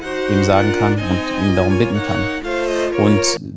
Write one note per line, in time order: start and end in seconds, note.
0.00 0.51 D#4
0.00 0.50 F#4
0.00 0.51 C5
0.00 0.96 F#5
0.50 0.99 D4
0.50 0.96 F4
0.50 0.96 A#4
0.96 1.45 C4
0.96 1.44 D#4
0.96 1.68 D#5
0.96 1.93 G#5
1.45 2.41 A#3
1.45 1.93 F4
1.69 2.41 C#5
1.93 2.41 D#4
1.93 2.42 F#5
2.41 2.91 A3
2.41 3.37 F4
2.41 2.90 C5
2.41 2.67 F5
2.67 2.91 D#5
2.90 3.37 A#3
2.90 3.37 A#4
2.90 3.37 C#5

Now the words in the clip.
ihm sagen kann und ihn darum bitten kann. Und